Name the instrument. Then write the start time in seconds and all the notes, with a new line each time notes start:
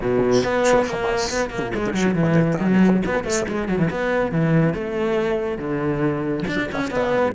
cello
0.00 B2
0.43 B3
0.86 A#3
1.30 B3
1.50 A#3
1.74 G#3
1.93 F#3
2.15 E3
2.59 F#3
3.05 B3
3.24 A3
3.48 G#3
3.68 F#3
3.78 E3
3.90 B3
4.31 E3
4.74 A3
5.58 D3
6.47 D4
6.71 C#4
6.90 B3